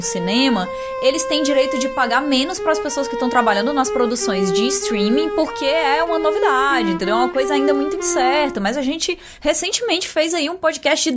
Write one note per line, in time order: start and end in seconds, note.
0.00 0.63 A#4
0.63 2.54 C5
2.56 2.87 G#4
2.87 3.82 A#4
3.82 4.14 G#4
4.19 4.80 G4
4.80 5.44 G#4
5.45 6.06 A#4
6.06 6.69 G#4
6.69 7.01 E4
7.01 7.33 F4
7.36 7.98 G4
7.98 8.62 F4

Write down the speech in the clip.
cinema, eles têm direito de pagar menos para as pessoas que estão trabalhando nas produções de streaming porque é uma novidade, entendeu? É uma coisa ainda muito incerta, mas a gente recentemente fez aí um podcast de